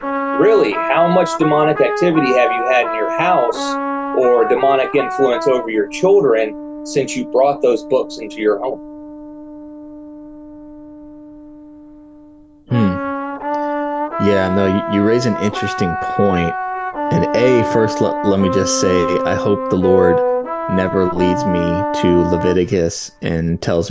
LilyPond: \new Staff \with { instrumentName = "trombone" } { \time 4/4 \tempo 4 = 85 cis'4 e'4 fis'8 gis'8 fis'4 | e'4 cis'4 fis'8 g'8 fis'8 e'8 | d'1~ | d'1~ |
d'2 cis'4 d'4 | e'2 fis'2 | d'2 c'2 | b4 e'4 d'2 | }